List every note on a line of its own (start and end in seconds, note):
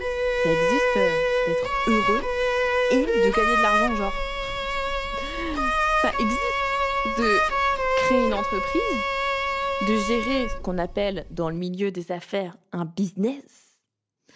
0.00 1.64 B4
1.64 2.20 C#5
2.21 3.05 B4
3.07 3.33 A#4
3.33 3.88 D#5
3.88 5.54 C#5
5.56 6.12 D#5
6.12 7.21 C#5
7.21 7.49 D#5
7.49 7.77 C#5
7.77 8.32 C5
8.36 10.58 C#5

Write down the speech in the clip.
ça existe euh, d'être heureux et de gagner de l'argent, genre. ça existe de créer une entreprise, de gérer ce qu'on appelle dans le milieu des affaires un business,